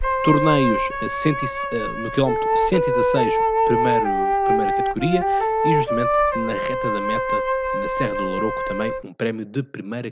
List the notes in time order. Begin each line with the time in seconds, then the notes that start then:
0.02 C5
0.89 C#5
2.25 A4
2.71 B4
3.16 A4
4.04 G4
4.99 F4
5.20 G4
5.40 A4
5.86 D5
6.31 C5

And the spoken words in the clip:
torneios no quilómetro 116, primeiro, primeira categoria, e justamente na reta da meta, na Serra do Louroco, também um prémio de primeira